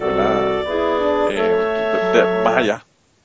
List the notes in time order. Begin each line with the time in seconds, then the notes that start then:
0.00 C2 F#4 A4 D5
0.64 B3 E4 G#4
0.99 D4
1.32 A3 A4 C#5 E5
2.00 F#3